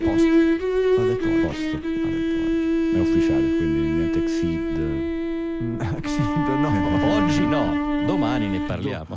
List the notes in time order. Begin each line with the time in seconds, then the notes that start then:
0.01 E4
0.59 F#4
1.20 E4
1.51 D#4
1.82 E4
6.02 D4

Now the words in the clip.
post, l'ha detto oggi. Post. L'ha detto oggi. È ufficiale, quindi niente Xid. Mm, Xid, no. Oggi no, domani ne parliamo.